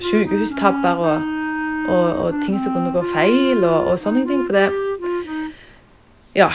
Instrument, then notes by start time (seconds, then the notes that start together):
clarinet
0.00 F4
0.24 D#4
0.49 C#4
0.99 D#4
2.27 D4
2.48 C4
2.97 F4
4.00 D#4
4.24 F4
4.50 G4
4.98 F4
5.23 D#4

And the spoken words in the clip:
sykehustabber og, og, og ting som kunne gå feil og, og sånne ting. For det Ja,